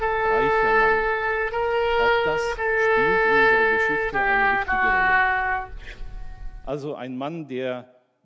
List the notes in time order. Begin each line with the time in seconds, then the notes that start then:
0.00 A4
1.51 A#4
2.57 A4
4.13 G4
4.66 F#4